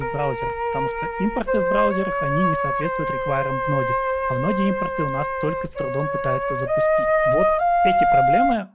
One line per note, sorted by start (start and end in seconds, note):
0.00 1.42 A#4
1.46 1.90 C5
1.90 2.82 C#5
2.82 5.68 C5
5.74 6.67 C#5
6.67 7.58 D#5
7.58 8.54 F5